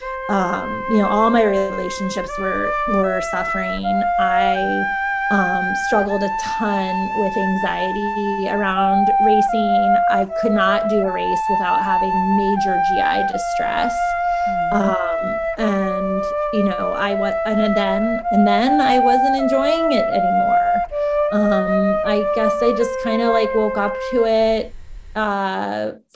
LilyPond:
\new Staff \with { instrumentName = "flute" } { \time 4/4 \tempo 4 = 79 c''2. d''4 | e''4 f''4 g''2 | a''2.~ a''8 g''8~ | g''8 f''4 e''4 a''4.~ |
a''8 g''4 f''2 e''8~ | e''8 d''2 e''4. | f''8 g''4 e''4 f''4 d''8 | dis''4 d''4 c''2 | }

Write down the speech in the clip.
um, you know all my relationships were were suffering. I um, struggled a ton with anxiety around racing. I could not do a race without having major gi distress. Mm-hmm. Um, and you know, I what and then and then I wasn't enjoying it anymore um, I guess I just kind of like woke up to it. Uh,